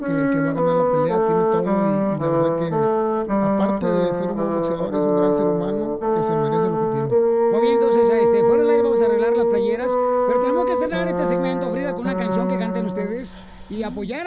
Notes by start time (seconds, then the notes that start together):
0.00 C#4
0.54 B3
1.08 A3
1.64 G3
2.18 E3
2.69 A3
3.27 G3
3.80 F3
4.34 E3
4.89 D3
6.00 A3
7.08 A#3
9.78 B3
10.91 F3
12.02 F#3